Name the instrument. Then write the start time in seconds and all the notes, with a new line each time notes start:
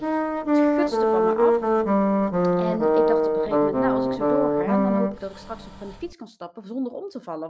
bassoon
0.00 D#4
0.45 D4
0.90 A3
1.36 A#3
1.61 A3
1.85 G3
2.31 F3
2.78 D#3
3.49 D3
3.70 C3
4.18 D3
4.65 G3